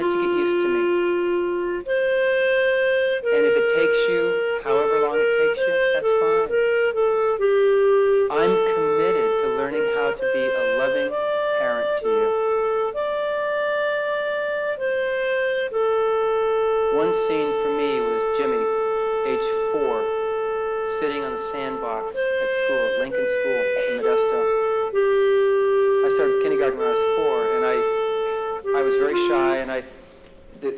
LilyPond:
\new Staff \with { instrumentName = "clarinet" } { \time 4/4 \tempo 4 = 65 f'2 c''4. ais'8~ | ais'4 a'8 ais'8 c''8 a'8 ais'8 a'8 | g'4 a'4. ais'8 c''4 | d''4 a'4 d''2 |
c''4 a'2.~ | a'1 | c''4 b'4 a'4 g'4~ | g'4 a'2 g'8 f'8 | }